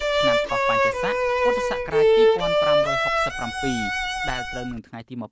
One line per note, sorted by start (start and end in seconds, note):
0.00 0.45 D5
0.48 0.92 C#5
0.92 1.88 B4
1.91 2.38 A4
2.40 2.85 D5
2.85 3.29 E5
3.29 4.72 F#5